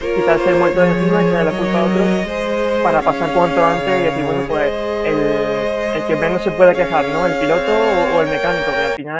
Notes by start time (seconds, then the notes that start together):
0.00 A#3 F4 A#4 C#5
0.36 C5
0.73 F3 G#4 C#5
1.49 F#3 A#4 D#5
2.23 G#3 G#4 C5
3.00 C#4 C#5 F5
3.74 C#3
4.49 G#3 C5 D#5
6.73 C#4 C#5 F5
7.52 C4
8.24 A#3 A#4 G5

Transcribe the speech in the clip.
quitarse el muerto de encima, echarle la culpa a otro para pasar cuanto antes y decir, bueno, pues, el, que menos se puede quejar, ¿no? El piloto o, el mecánico, que al final